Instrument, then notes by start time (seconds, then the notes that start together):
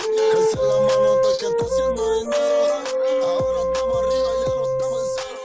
horn
0.00 A4
0.55 C5
1.40 A#4
1.68 C5
1.95 A4
2.25 D5
2.82 C5